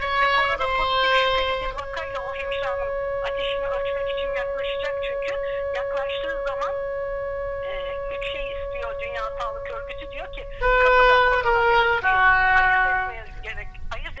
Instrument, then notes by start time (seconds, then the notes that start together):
oboe
0.00 C#5
0.59 C5
1.74 C#5
10.61 B4
11.44 A#4
12.02 F#4